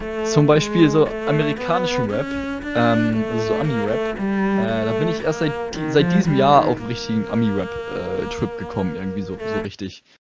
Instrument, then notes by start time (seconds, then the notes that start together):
cello
0.00 A3
0.53 G#3
1.08 A3
1.57 B3
2.10 C#4
2.62 D4
3.13 A3
3.65 A#3
3.88 A3
4.18 G3
4.68 A3
5.21 A#3
5.74 D#3
5.99 F3
6.26 G3
6.54 D#3
6.77 A#3
9.38 A3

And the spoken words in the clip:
Zum Beispiel so amerikanischen Rap, ähm, also so Ami-Rap, äh, da bin ich erst seit, die, seit diesem Jahr auf einen richtigen Ami-Rap-Trip gekommen, irgendwie so, so richtig.